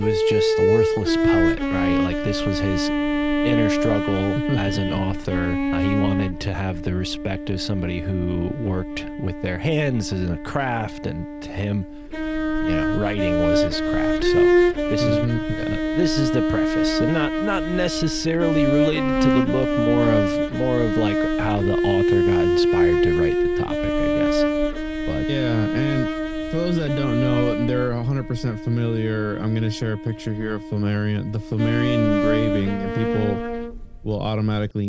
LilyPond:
\new Staff \with { instrumentName = "viola" } { \time 4/4 \tempo 4 = 57 a'4 e'8 cis'8 d'2~ | d'4 cis'4 d'2~ | d'2.~ d'8 dis'8~ | dis'8 d'8 dis'8 f'8 d'8 dis'4.~ |
dis'4. d'8 c'8 d'4 dis'8~ | dis'8 f'2 d'4 dis'8~ | dis'4. d'4 dis'4.~ | dis'2 d'4 ais4 | }